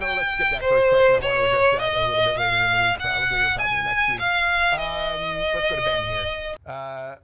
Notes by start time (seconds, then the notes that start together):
0.00 G5
0.60 C5
1.22 C#5
1.79 D#5
2.37 F5
2.99 F#5
3.58 G#5
4.19 F5
4.77 D#5